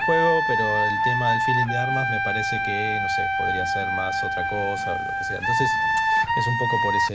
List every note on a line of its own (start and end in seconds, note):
0.00 1.66 A5
1.66 5.41 G5
5.41 6.25 A5
6.27 7.09 A#5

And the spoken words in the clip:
juego, pero el tema del feeling de armas me parece que, no sé, podría ser más otra cosa o lo que sea. Entonces, es un poco por ese